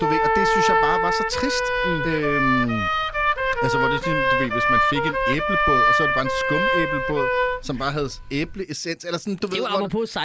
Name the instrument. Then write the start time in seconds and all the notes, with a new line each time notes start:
oboe
0.00 A4
1.32 B4
2.22 D5
2.68 D#5
3.13 D5
3.36 C5
3.55 A#4
4.02 C5
4.50 D5
4.94 A#4
5.12 C5
5.38 D5
6.24 C5
7.15 B4